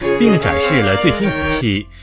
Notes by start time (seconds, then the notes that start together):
0.01 C#3 F4 G#4 C#5
0.22 F#4 D#5
0.39 C#4 G#4 C#5 F5
0.62 C4
0.79 A#3 A#4 D5
1.03 G#3
1.22 D#3 C#5 G5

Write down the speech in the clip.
并展示了最新武器。